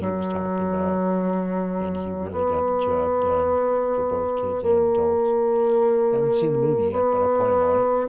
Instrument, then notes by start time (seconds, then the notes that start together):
bassoon
0.00 F#3
2.31 B3
4.62 A#3
6.91 B3